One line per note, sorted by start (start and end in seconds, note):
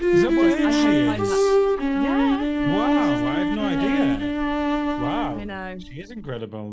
0.00 0.28 F4
0.28 0.56 E4
0.56 1.16 D4
1.17 1.77 G4
1.78 2.38 C#4
2.38 3.58 D4
3.58 4.18 C#4
4.19 5.39 D4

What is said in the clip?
is that what age she is? That, yeah, yeah. Wow, I had no idea. Wow, I know she is incredible.